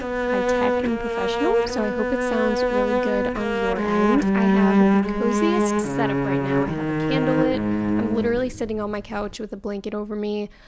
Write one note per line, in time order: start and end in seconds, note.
0.00 0.83 B3
0.86 1.69 A#3
1.69 3.35 B3
3.36 3.76 A#3
3.76 4.18 G#3
4.21 5.03 G3
5.03 5.84 G#3
5.84 6.67 C#3
6.68 7.51 D#3
7.52 8.35 G#2